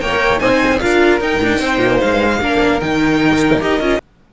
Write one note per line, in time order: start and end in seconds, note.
0.00 0.40 A#3
0.00 0.37 A#4
0.00 0.40 C#5
0.00 0.39 G5
0.37 0.80 C4
0.37 0.77 D#4
0.37 0.80 C5
0.37 0.79 G#5
0.79 1.20 D4
0.79 1.20 F4
0.79 1.60 A#4
0.79 1.19 F5
1.20 1.40 D#4
1.20 2.40 D#4
1.20 2.00 G5
1.42 1.60 D4
1.60 1.79 C4
1.60 2.40 C5
1.79 1.99 A#3
2.00 2.41 G#3
2.00 2.80 F5
2.41 2.81 A#3
2.41 2.81 D4
2.41 3.99 A#4
2.80 3.61 D#3
2.80 3.59 D#4
2.80 3.60 G5
3.59 3.80 D#4
3.59 3.79 G4
3.59 3.99 D#5
3.80 3.99 C#4
3.80 3.99 F4